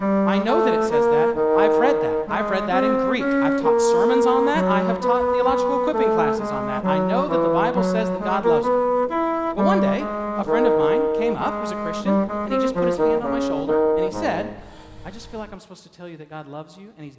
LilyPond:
\new Staff \with { instrumentName = "bassoon" } { \time 4/4 \tempo 4 = 132 g4 a4 ais4 dis4~ | dis4 gis4 c'4 cis'4 | ais2 fis4 b4~ | b4 a4 gis4 fis4 |
e4 fis4 gis8 ais8 b4 | e'4 g4 gis4 dis4~ | dis4 gis4. g8 gis8 c'8 | f8 dis8 cis4 dis4 gis,4 | }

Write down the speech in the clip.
I know that it says that. I've read that. I've read that in Greek. I've taught sermons on that. I have taught theological equipping classes on that. I know that the Bible says that God loves me. But one day, a friend of mine came up who's a Christian, and he just put his hand on my shoulder and he said, I just feel like I'm supposed to tell you that God loves you and he's